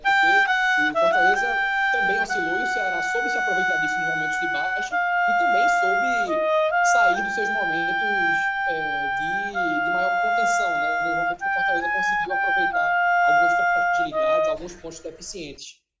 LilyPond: \new Staff \with { instrumentName = "clarinet" } { \time 4/4 \tempo 4 = 132 g''4 fis''4 e''8 fis''8 g''4~ | g''4 fis''2.~ | fis''2~ fis''8. f''4~ f''16~ | f''4.~ f''16 dis''4 f''4 g''16~ |
g''1~ | g''4 f''2.~ | f''4 g''4 gis''4 g''4 | f''2. dis''4 | }